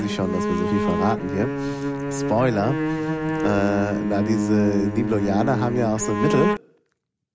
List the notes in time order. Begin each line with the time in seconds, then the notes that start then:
0.00 G#3
1.17 C#3
2.38 D#3
3.56 G#2
5.97 G#3